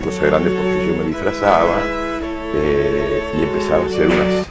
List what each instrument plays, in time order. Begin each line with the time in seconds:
0.00 cello F#3, viola F#4, violin A4 C#5
1.08 cello G#3, viola E4, violin B4 E5
2.21 cello A3, violin A4 C#5
3.33 cello G#3, viola F#4
3.89 cello F#3, violin D5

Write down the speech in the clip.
cosa grande porque yo me disfrazaba eh, y empezaba a hacer unas